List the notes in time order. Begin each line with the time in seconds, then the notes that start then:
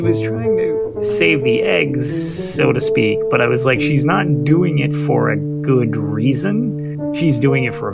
0.01 A2
0.42 A3
0.94 G#3
1.40 A3
1.86 D3
2.08 E3
2.36 F#3
2.54 D3
2.79 A3
3.73 D3
6.98 D4
7.45 A#3